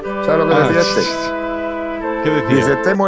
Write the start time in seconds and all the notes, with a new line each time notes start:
0.00 G3 G4 B4 D5
1.00 G#3 E4 E5
2.00 A3 A4 C5